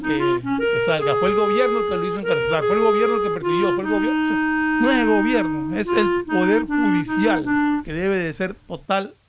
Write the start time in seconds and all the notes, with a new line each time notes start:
0.00 D#4
0.18 F4
0.42 C#4
0.59 A#4
0.99 G#4
2.22 A#4
2.58 G#4
3.41 F4
3.81 D#4
5.84 F4
6.25 D#4
6.65 D4
7.04 D#4
7.42 D4